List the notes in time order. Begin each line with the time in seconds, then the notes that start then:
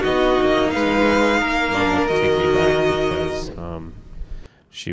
0.00 B3 D#4 F#4 D#5
0.41 A#3
0.70 G#3 B4 F5
1.40 A#3 A#4
1.75 D4
2.07 D#3 F#4 D#5